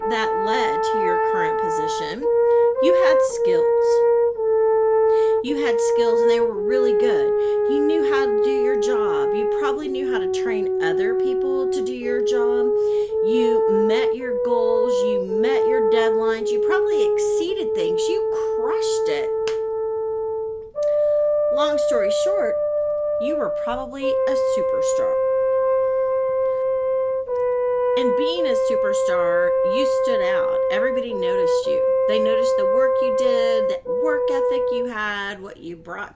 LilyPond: \new Staff \with { instrumentName = "horn" } { \time 4/4 \tempo 4 = 55 a'2 ais'8 c''8 ais'4 | a'4 ais'4 gis'2~ | gis'4 fis'2 gis'4 | a'4 b'4 a'4 gis'4 |
a'2. d''4~ | d''2 c''2~ | c''4 b'4 c''2~ | c''8 b'8 c''2 b'4 | }